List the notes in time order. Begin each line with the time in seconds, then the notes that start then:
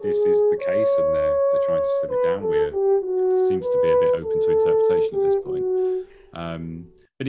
0.00 G#4
0.58 C#5
2.09 B4
2.40 A4
2.72 G4
3.01 F#4
3.61 B4
4.21 A4
5.12 G4
5.45 F#4